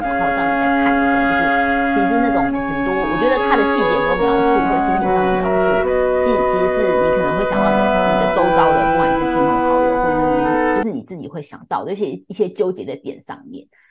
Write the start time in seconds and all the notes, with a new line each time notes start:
0.00 C#3 C#4 G#4 F5
2.51 C#5 G#5
2.96 D#4
3.33 C#4 G#4
3.78 B3
4.16 A#3 C#4 F#5
4.63 G#3
5.01 F#3 F#4 B4
5.43 A#4 E5
5.81 B3 B4 D#5
7.51 G3 B3 E5
7.92 F#3
8.34 E3 E4 G5
9.18 B3 F#5
10.02 D#4
10.43 A4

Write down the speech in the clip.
然后这样你在看的时候，就是其实那种很多，我觉得他的细节很多描述或者心情上的描述，其实其实是你可能会想到你的你的周遭的，不管是亲朋好友，或者甚至是就是你自己会想到的一些一些纠结的点上面。